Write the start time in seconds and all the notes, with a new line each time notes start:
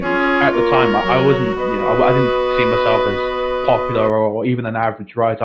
0.00 C#4 F4 G#4 C#5
0.52 A#3 A#4
1.02 F#3 F#4
1.55 B3 B4 D#5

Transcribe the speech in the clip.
And at the time, I, I wasn't, you know, I, I didn't see myself as popular or even an average writer.